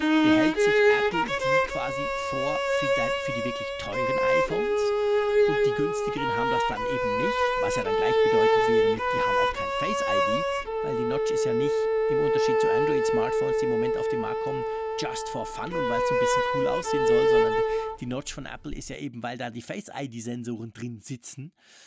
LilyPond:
\new Staff \with { instrumentName = "violin" } { \time 4/4 \tempo 4 = 107 dis'4 gis'4 ais'16 cis''16 c''8 cis''4~ | cis''2. c''4 | gis'2. ais'4 | b'2 a'2 |
b'4 cis''2 a'4~ | a'1~ | a'1 | b'2 a'2 | }